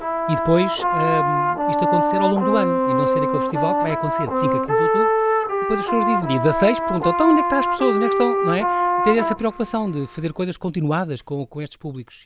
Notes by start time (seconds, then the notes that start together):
0.00 E4
0.81 F4
1.57 D4
2.39 C4
3.53 D4
3.88 E4
4.29 C4
4.68 A4
5.48 G4
5.87 F4
6.22 E4
7.02 F4
7.79 G4
8.60 F4
9.17 E4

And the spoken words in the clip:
E depois um, isto acontecer ao longo do ano e não ser aquele festival que vai acontecer de 5 a 15 de outubro depois as pessoas dizem, dia 16, perguntam, então onde é que estão as pessoas, onde é que estão, não é? E tens essa preocupação de fazer coisas continuadas com, com estes públicos.